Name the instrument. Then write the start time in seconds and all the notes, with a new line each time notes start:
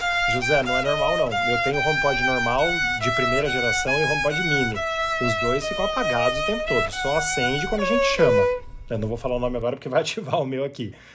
violin
0.00 F5
0.41 G5
0.66 F5
0.84 D#5
1.30 F5
1.73 G5
2.57 F#5
3.00 E5
3.45 F#5
3.86 G#5
4.29 F#5
4.75 E5
5.61 D#5
6.66 E5
6.92 F#5
7.78 C#5
8.16 B4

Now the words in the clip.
José, não é normal, não. Eu tenho HomePod normal, de primeira geração, e HomePod mini. Os dois ficam apagados o tempo todo. Só acende quando a gente chama. Eu não vou falar o nome agora porque vai ativar o meu aqui.